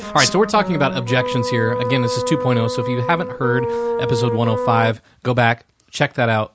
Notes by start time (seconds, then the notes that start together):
0.00 G#3
0.54 F#3
1.04 B3
3.40 A#3
4.40 B3